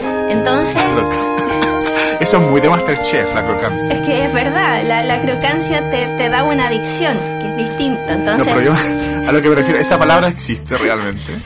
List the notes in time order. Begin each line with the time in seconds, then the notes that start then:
0.00 C4 D#4 G#4 G#5
0.74 D4 F4 A#4
1.46 D#4 G5
1.84 D#4
2.20 G#3 C5 F5
2.57 D4
2.74 C4
2.92 A#3 D4 A#4
3.65 D#3 D#4 G5
8.06 D#4
8.79 D4
9.51 C4 C5 G#5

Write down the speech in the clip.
Entonces, Eso es muy de Masterchef, la crocancia. es que es verdad, la, la crocancia te, te da una adicción, que es distinto. No, Entonces, pero yo a lo que me refiero, esa palabra existe realmente.